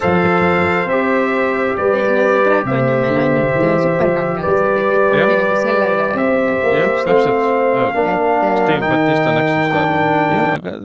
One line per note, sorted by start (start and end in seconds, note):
0.00 0.85 F3
0.00 0.87 A4
0.00 1.76 C5
0.00 0.88 F5
0.85 1.73 C4
0.85 7.06 G4
0.85 1.76 E5
1.76 2.64 G3
1.76 2.65 B4
1.76 2.65 D5
2.64 3.07 C3
2.64 4.40 C5
2.64 4.41 E5
3.07 3.51 D3
3.54 3.99 E3
4.00 4.44 F3
4.40 6.13 G3
4.40 6.17 B4
4.40 6.17 D5
6.13 6.57 C4
6.13 7.05 E5
6.20 7.94 C5
6.62 7.05 A#3
7.05 7.93 A3
7.05 7.94 C4
7.05 8.81 F5
7.94 8.83 A#3
7.94 8.80 D4
7.94 10.56 A#4
8.80 10.56 D#3
8.80 9.68 D#4
8.80 10.56 G5
9.72 10.56 D4